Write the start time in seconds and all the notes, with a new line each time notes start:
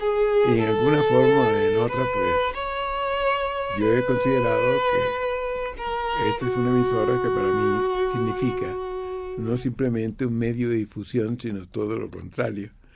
0.00 G#4
0.58 A4
1.88 B4
2.54 C#5
3.80 B4
5.77 A#4
6.40 F#4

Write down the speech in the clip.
en alguna forma o en otra, pues yo he considerado que esta es una emisora que para mí significa no simplemente un medio de difusión, sino todo lo contrario,